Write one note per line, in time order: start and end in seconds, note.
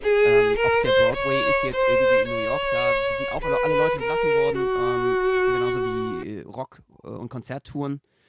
0.03 0.56 G#4
0.56 0.83 A#4
0.83 1.12 C5
1.13 1.70 C#5
1.72 2.25 C5
2.25 3.38 C#5
3.41 3.98 B4
3.99 4.54 A#4
4.54 6.23 F#4